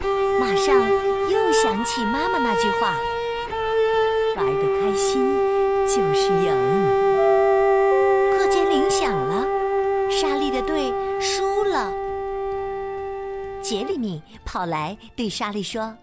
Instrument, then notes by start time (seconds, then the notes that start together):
violin
0.02 G4
1.32 A4
1.74 A#4
3.50 A4
4.37 G4